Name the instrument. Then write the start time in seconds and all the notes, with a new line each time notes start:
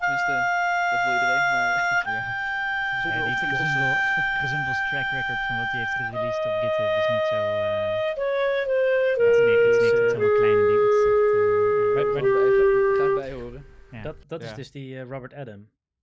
clarinet
0.00 F5
2.05 G5
6.12 D#5
8.16 C#5
8.66 C5
9.17 A#4
10.16 G#4
12.20 G4